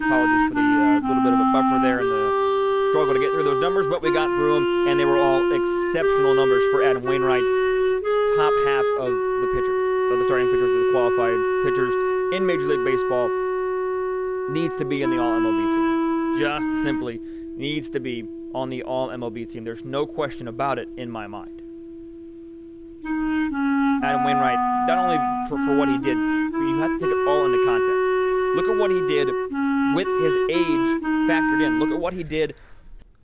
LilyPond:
\new Staff \with { instrumentName = "clarinet" } { \time 4/4 \tempo 4 = 60 dis'8 d'8 c'4 g'2 | f'2 g'4 fis'4 | gis'4 fis'2.~ | fis'2. e'4~ |
e'8 dis'8 e'2.~ | e'2. dis'8 cis'8 | b4. cis'8 dis'8 e'8 fis'4~ | fis'4. cis'8 fis'8 e'8 dis'4 | }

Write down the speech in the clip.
Apologies for the uh, little bit of a buffer there and the struggle to get through those numbers, but we got through them, and they were all exceptional numbers for Adam Wainwright. Top half of the pitchers, of the starting pitchers, the qualified pitchers in Major League Baseball, needs to be in the All MLB team. Just simply needs to be on the All MLB team. There's no question about it in my mind. Adam Wainwright, not only for, for what he did, but you have to take it all into context. Look at what he did with his age factored in. Look at what he did